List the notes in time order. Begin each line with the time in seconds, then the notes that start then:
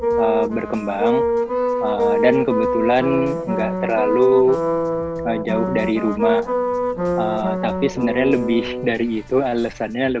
0.00 A#3
0.48 G#3
0.98 A#3
1.47 B3
1.96 A#3
2.47 B3
2.98 E3
3.46 F#3
3.93 B3
4.46 E3
5.47 F#3
5.94 G#3
6.17 A#3
6.45 B3
6.96 F3
7.41 F#3
7.94 B2